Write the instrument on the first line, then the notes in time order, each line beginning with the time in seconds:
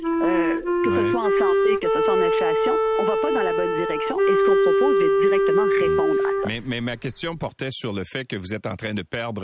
clarinet
0.00 E4
0.62 F4
1.20 G4
1.81 A4
4.15 G4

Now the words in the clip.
euh, que Ouais. ce soit en santé, que ce soit en inflation, on va pas dans la bonne direction et ce qu'on propose va directement répondre à ça. Mais, mais ma question portait sur le fait que vous êtes en train de perdre